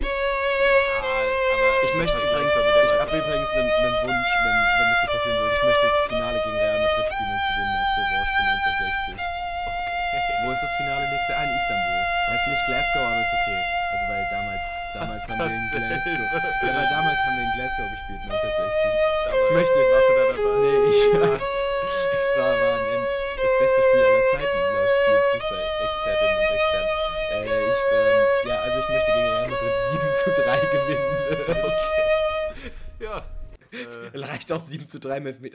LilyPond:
\new Staff \with { instrumentName = "violin" } { \time 4/4 \tempo 4 = 59 cis''4 c''4 d''4 dis''4 | f''4 d''4 dis''4 g''4~ | g''4 f''2.~ | f''2. g''4~ |
g''2 dis''4 c''4 | gis'4 cis''2 c''4 | cis''4 dis''2 cis''4 | dis''4 cis''2 dis''4 | }